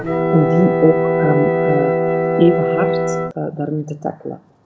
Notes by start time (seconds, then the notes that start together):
0.00 E3 B3 G4 E5